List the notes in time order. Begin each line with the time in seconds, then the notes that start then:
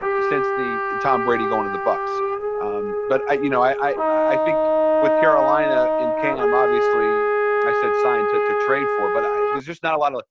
0.01 G4
2.40 G#4
3.97 D#4
6.39 G#4